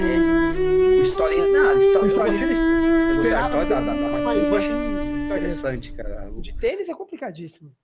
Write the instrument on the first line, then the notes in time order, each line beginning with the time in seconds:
viola
0.00 E4
0.54 F#4
1.13 G4
2.25 E4
3.39 D4